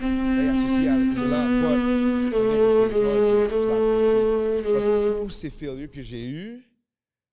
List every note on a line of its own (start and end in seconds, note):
0.00 1.16 C4
1.16 2.32 B3
2.32 2.90 A3
2.91 3.49 G#3
3.50 4.64 A3
4.64 5.22 G#3